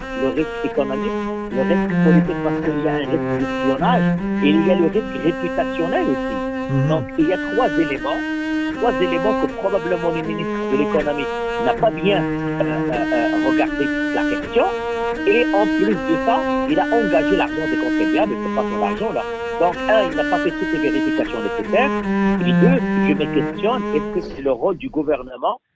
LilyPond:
\new Staff \with { instrumentName = "cello" } { \time 4/4 \tempo 4 = 79 c'8 ais8 gis4 g8 f8 dis8 d8 | c8 c'8 f8 g4 c'4.~ | c'4. d'4 dis'4 c'8~ | c'8 ais4 gis4 ais4 dis8~ |
dis4 dis'4 d'4 ais4 | dis'4 c'4 d'4 dis'4 | gis4 ais4 c'8 d'8 dis'4 | ais8 gis8 g8 f8 g8 dis8 gis4 | }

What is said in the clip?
le risque économique, le risque politique parce qu'il y a un risque d'espionnage et il y a le risque réputationnel aussi. Mhm. Donc, il y a trois éléments, trois éléments que probablement le ministre de l'économie n'a pas bien euh, euh, euh, regardé toute la question. Et en plus de ça, il a engagé l'argent des contribuables, c'est pas son argent là. Donc, un, il n'a pas fait toutes les vérifications nécessaires. Et deux, je me questionne, est-ce que c'est le rôle du gouvernement